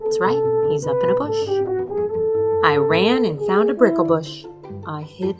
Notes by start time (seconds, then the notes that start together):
0.00 A4
0.82 B4
1.26 A4
1.47 G4
1.66 F#4
1.89 G#4
2.09 A4
3.37 G#4
3.77 E4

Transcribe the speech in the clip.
That's right, he's up in a bush. I ran and found a brickle bush. I hid